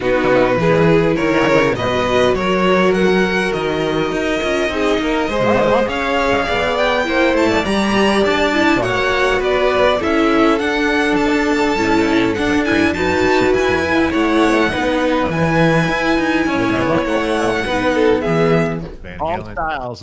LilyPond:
<<
  \new Staff \with { instrumentName = "violin" } { \time 4/4 \tempo 4 = 102 b'2 cis''4 dis''4 | cis''4 fis''4 dis''2~ | dis''2 f''4. g''8~ | g''8 a''8 ais''4 a''4 fis''4 |
d''4 e''4 fis''4 a''4~ | a''4 fis''8 gis''8 a''4 gis''4 | fis''2 gis''2~ | gis''4 fis''2 e''4 | }
  \new Staff \with { instrumentName = "violin" } { \time 4/4 fis'4 gis'4 ais'4 b'4 | ais'1 | gis'8 ais'8 c''4 cis''4 d''4 | c''8. d''2~ d''16 cis''4 |
b'4 a'2.~ | a'2 b'2 | cis''4 b'2. | cis''2 b'8 a'8 gis'4 | }
  \new Staff \with { instrumentName = "viola" } { \time 4/4 dis'4 e'2 fis'4~ | fis'2.~ fis'8 f'8 | dis'4 gis'2. | e'4 g'4. e'8 fis'4~ |
fis'4 e'4 d'2 | e'4 d'8 e'8 fis'4. e'8~ | e'4 dis'4 e'2~ | e'2 dis'4 b4 | }
  \new Staff \with { instrumentName = "cello" } { \time 4/4 b4 e4 dis8 cis8 b,4 | fis2 dis4 dis'8 cis'8 | c'8 ais8 gis4 cis'4 b4 | ais8 a8 g4 d'4 ais4 |
b4 cis'4 d'2 | cis'4 d'4 dis'4 e'4 | a4 b4 e4 e'8 dis'8 | cis'8 b8 a4 b4 e4 | }
>>